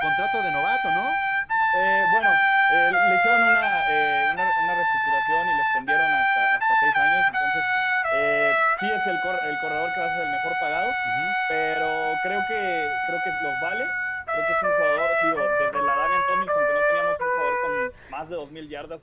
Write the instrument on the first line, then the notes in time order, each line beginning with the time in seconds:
trumpet
0.00 G5
1.48 A5
2.21 G5
2.93 F5
3.62 G5
4.36 A5
5.86 G5
6.60 A5
6.94 G5
7.33 F#5
8.04 E5
8.78 F#5
14.27 E5
14.63 D5
14.97 E5
15.36 D5
15.73 C#5
16.47 D5
17.20 B4